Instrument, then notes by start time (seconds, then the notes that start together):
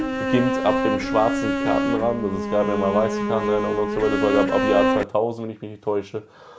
cello
0.00 C4
1.02 C#4
2.00 G#3
4.01 C#4
4.48 C4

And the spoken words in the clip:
beginnt ab dem schwarzen Kartenrand. Also es gab ja mal weiße Kartenränder und so weiter. Das war glaube ab Jahr 2000, wenn ich mich nicht täusche,